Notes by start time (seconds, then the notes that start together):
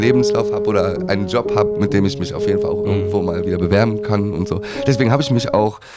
0.00 G#3
0.95 F#3
1.43 G#3
1.88 C#3
2.35 G#3
4.74 C#4